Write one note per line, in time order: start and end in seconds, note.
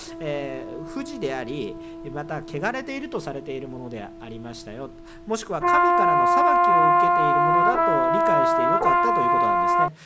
0.00 5.61 E4
5.61 7.74 F4
7.74 8.81 E4
8.83 9.88 F4